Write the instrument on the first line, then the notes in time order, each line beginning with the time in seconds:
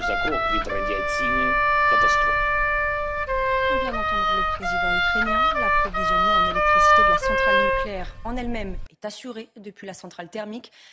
oboe
0.00 F5
0.31 E5
0.68 D5
3.27 C5
3.91 D#5
4.61 F5
5.25 D#5
5.54 D5
5.93 D#5
6.54 D5
7.21 C5